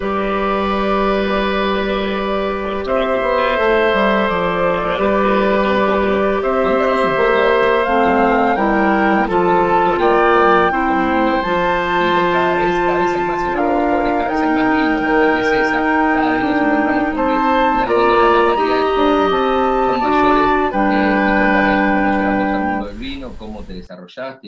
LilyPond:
<<
  \new Staff \with { instrumentName = "flute" } { \time 4/4 \tempo 4 = 84 d''1 | e''2 d''2~ | d''4 e''2 f''4 | g''4 a''4 g''2 |
a''2. f''4 | g''1 | a''4 ais''2 a''4~ | a''4 g''2. | }
  \new Staff \with { instrumentName = "oboe" } { \time 4/4 b'1 | c''2. b'4~ | b'4 c''2. | ais'4 a'4 d''4 c''4~ |
c''2. ais'4~ | ais'1 | c''4 d''4 dis''2 | d''4 b'2. | }
  \new Staff \with { instrumentName = "clarinet" } { \time 4/4 g'1~ | g'4 a'2 g'4~ | g'2. c'4 | e'4 f'2 e'4 |
f'1 | dis'1~ | dis'4 f'4 g'2 | fis'4 d'2. | }
  \new Staff \with { instrumentName = "bassoon" } { \time 4/4 g1 | c'8 b8 a8 g8 f4 g4~ | g4 c'4 ais4 a4 | g4 f4 ais4 c'4 |
f2. d'4 | dis'4 dis4 dis'4 d'4 | c'4 ais4 dis'8 d'8 c'4 | d'4 g2. | }
>>